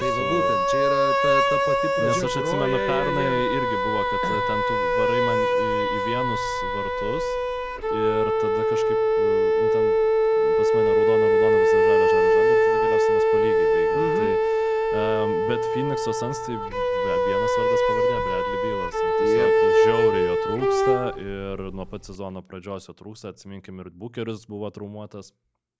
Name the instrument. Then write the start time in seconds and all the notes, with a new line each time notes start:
violin
0.00 C#5
2.23 B4
7.81 A4
16.71 B4
18.91 A4
20.60 G4